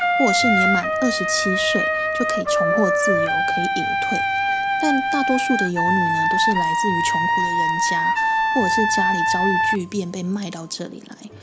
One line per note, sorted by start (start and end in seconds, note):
0.00 0.81 F5
0.82 2.44 D#5
2.45 3.26 D5
3.26 5.69 G5
5.75 6.54 A5
6.54 8.15 A#5
8.15 9.76 A5